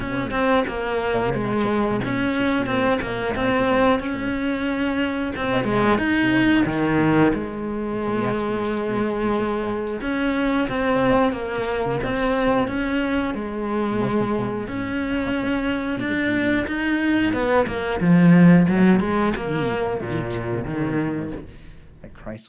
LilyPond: \new Staff \with { instrumentName = "cello" } { \time 4/4 \tempo 4 = 90 cis'8 c'8 ais4 gis4 cis'4 | c'8 ais8 c'4 cis'2 | c'8 gis8 dis'4 dis4 gis4~ | gis2. cis'4 |
c'4 ais4 c'4 cis'4 | gis2 cis'2 | d'4 dis'4 b8 ais8 f4 | fis8 gis8 ais4 ais,4 dis4 | }